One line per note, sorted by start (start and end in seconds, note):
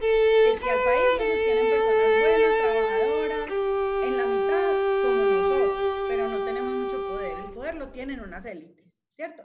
0.00 0.57 A4
0.62 1.18 B4
1.18 3.47 A4
3.48 7.48 G4